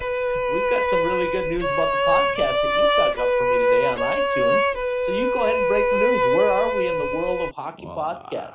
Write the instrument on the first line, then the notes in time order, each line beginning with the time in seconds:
violin
0.00 B4
1.60 C#5
2.35 D5
3.16 B4
3.96 C#5
4.74 B4